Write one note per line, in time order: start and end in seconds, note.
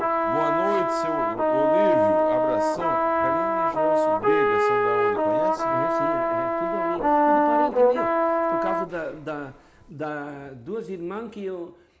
0.00 1.37 E4
1.37 2.78 D#4
2.80 3.74 E4
3.74 4.21 D#4
4.23 5.16 G#4
5.16 5.58 D#4
5.58 6.99 E4
7.01 7.72 D4
7.72 7.95 B3
7.95 8.88 E4